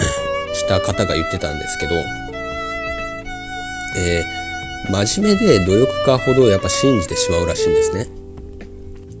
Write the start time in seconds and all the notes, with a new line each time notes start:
0.00 C#5
0.47 D5
0.92 E5
1.39 F#5
2.32 E5
3.24 F#5
5.21 E5
5.69 D5
6.17 E5
6.41 D5
6.60 C#5
7.10 B4
7.56 A4